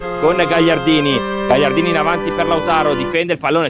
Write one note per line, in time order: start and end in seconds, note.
0.00 1.02 F3
0.00 1.05 G#4
0.00 2.10 C5
0.00 1.03 F5
1.03 2.62 G4
1.03 3.14 D5
1.09 2.11 G3
2.10 3.15 G2
2.10 3.15 B4
2.62 3.15 F4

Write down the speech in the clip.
con Gagliardini. Gagliardini in avanti per Lautaro. Difende il pallone.